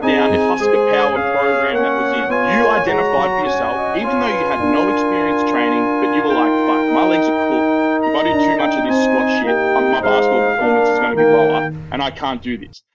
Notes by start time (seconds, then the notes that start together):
0.00 C4 D#4 G#4 G#5
0.59 G#3 G#4 C5
1.13 C#4 C#5 F5
1.71 A#3 C#4 F#5
2.27 B3 F4 G#5
2.57 A#3
2.86 G#3 F#4 A#5
3.16 F#3
3.44 C#4 G#5
3.74 D#5
4.03 F4 C#5
4.28 B4
4.59 D4 A#4
6.29 D#4 G5
6.86 D#4
8.02 A#5
8.31 D4
8.58 G5
8.85 C4 C5 G#5
9.43 A#3 G4 G5
9.99 G#3 C5 F5
10.58 A#3 D4 A#4
11.13 D#3 A#3 G5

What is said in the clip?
down yeah. Husker Power program that was in. You identified for yourself, even though you had no experience training, but you were like, fuck, my legs are cooked. If I do too much of this squat shit, um, my basketball performance is going to be lower and I can't do this.